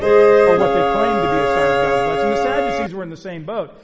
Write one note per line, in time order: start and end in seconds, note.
0.00 0.56 G#3
0.00 2.87 G#4
0.00 0.58 C5
0.00 0.58 D#5
0.56 2.87 C#4
0.56 2.87 C#5
0.56 2.87 F5